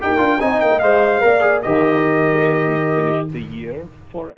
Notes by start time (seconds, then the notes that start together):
0.00 D#4 G4 A#4 G5
0.17 D4 F4
0.38 C4 D#4 D#5 G#5
0.60 A#3 G5
0.79 G#3 C5 F5
1.21 A#3 A#4 D5
1.40 G#4
1.62 D#3 G4 A#4 D#5